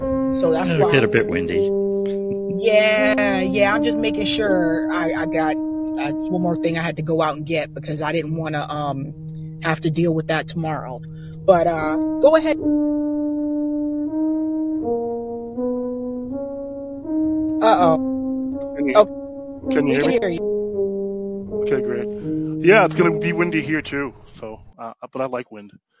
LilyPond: \new Staff \with { instrumentName = "tuba" } { \time 4/4 \tempo 4 = 81 c'4 gis4 g2 | c'4 d'4 dis'2~ | dis'4 dis2.~ | dis1 |
dis'4 d'2 dis'4 | ais4 b4 cis'4 dis'4 | c'4 cis'4. c'8 ais8 gis8 | g4 gis4 dis4 gis4 | }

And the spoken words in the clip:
So that's It'll why get a bit windy. Yeah, yeah. I'm just making sure I I got. That's one more thing I had to go out and get because I didn't want to um have to deal with that tomorrow. But uh, go ahead. Uh oh. Can you, can you we hear can me? hear you. Okay, great. Yeah, it's going to be windy here too. So, uh, but I like wind.